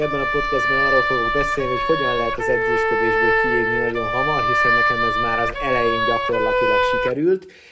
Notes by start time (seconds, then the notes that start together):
0.00 D5
1.58 C#5
2.38 A4
3.94 D5
5.54 C#5
6.32 B4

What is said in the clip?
Ebben a podcastben arról fogok beszélni, hogy hogyan lehet az edzősködésből kiégni nagyon hamar, hiszen nekem ez már az elején gyakorlatilag sikerült,